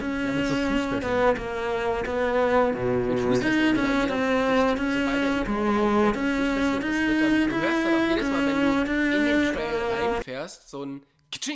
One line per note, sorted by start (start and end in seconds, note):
0.00 1.02 C#4
1.02 1.36 B3
1.36 2.05 A#3
2.05 2.73 B3
2.73 3.41 B2
3.41 3.75 D#4
3.75 4.08 C#4
4.08 4.77 C4
4.77 5.45 C#4
5.46 6.14 G#3
6.14 6.81 C#4
6.81 7.49 D#4
7.51 8.19 E4
8.20 8.86 C#4
8.86 9.53 D4
9.53 10.21 A#3